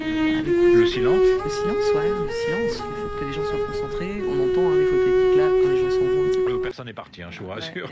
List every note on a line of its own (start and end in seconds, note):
0.00 0.44 D#4
0.45 0.92 F4
0.93 1.39 F#4
1.39 2.29 G#4
2.29 2.75 A#4
2.78 4.18 G#4
4.18 6.71 F#4